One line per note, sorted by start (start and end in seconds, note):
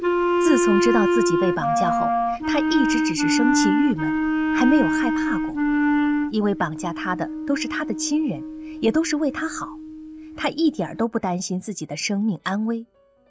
0.00 1.58 F4
1.58 2.37 A#3
2.40 3.15 D#4
3.15 3.94 D4
3.94 5.52 D#4
5.52 6.31 D4
6.31 11.03 D#4